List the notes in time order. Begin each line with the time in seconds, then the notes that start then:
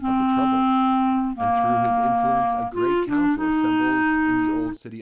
0.00 C4
1.35 A#3
2.72 F4
3.06 D4
3.36 D#4